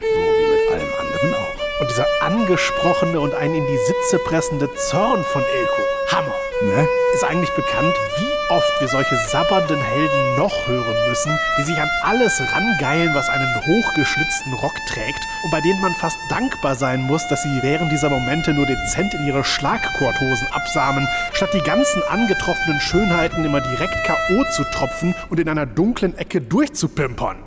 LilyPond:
\new Staff \with { instrumentName = "violin" } { \time 4/4 \tempo 4 = 76 a'4 cis''4 d''4 cis''4 | b'2 cis''2~ | cis''16 b'4 cis''4 d''4 e''8 d''16~ | d''16 cis''4 d''4 e''8 f''8 g''8.~ |
g''16 f''4 g''4 a''4.~ a''16~ | a''4~ a''16 f''2~ f''8.~ | f''4 g''4 f''4 d''4 | g''4 f''8 e''2~ e''8 | }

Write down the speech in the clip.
So wie mit allem anderen auch. Und dieser angesprochene und einen in die Sitze pressende Zorn von Ilko. Hammer. Ne? Ist eigentlich bekannt, wie oft wir solche sabbernden Helden noch hören müssen, die sich an alles rangeilen, was einen hochgeschlitzten Rock trägt und bei denen man fast dankbar sein muss, dass sie während dieser Momente nur dezent in ihre Schlagkordhosen absamen, statt die ganzen angetroffenen Schönheiten immer direkt K.O. zu tropfen und in einer dunklen Ecke durchzupimpern.